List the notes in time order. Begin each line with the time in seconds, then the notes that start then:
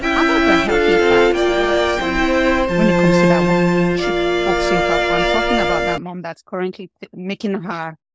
0.00 C#4 E4 E5 G5
0.66 D4 F4 A4 F5
0.99 C4
1.31 A#3 D5 G5
1.99 C4 E4 C5
2.68 F3 F4 A5
3.97 A#3 D5 F5